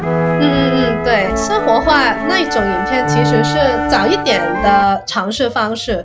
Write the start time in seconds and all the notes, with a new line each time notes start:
0.00 E3 B3 G#4 E5
1.23 A3 C#4 A4
1.52 B3 D4
1.82 C#4 E4
2.15 A3 C#4
2.41 D4 F#5
3.04 D3
3.64 D4
4.24 A#3 A#4 G5
4.53 A3 C5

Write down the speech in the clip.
嗯嗯嗯，对，生活化那一种影片其实是早一点的尝试方式。